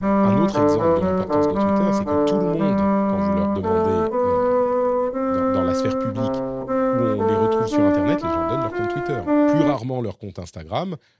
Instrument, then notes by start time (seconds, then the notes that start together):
bassoon
0.01 G3
0.52 D3
0.78 E3
1.00 F#3
1.28 D3
1.53 G3
2.04 D3
2.58 G3
3.62 A3
4.10 B3
5.12 C4
6.14 C3
6.66 C4
7.17 A3
7.70 D4
8.21 E4
8.71 F4
9.25 D4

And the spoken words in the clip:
un autre exemple de l'importance de Twitter, c'est que tout le monde, quand vous leur demandez euh, dans, la sphère publique où on les retrouve sur Internet, les gens donnent leur compte Twitter. Plus rarement leur compte Instagram,